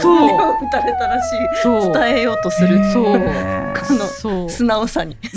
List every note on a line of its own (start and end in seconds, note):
0.00 0.61 A5
0.61 0.92 G#5
0.92 1.21 F#5
1.21 1.79 E5
1.79 3.01 D#5
3.02 4.23 C#5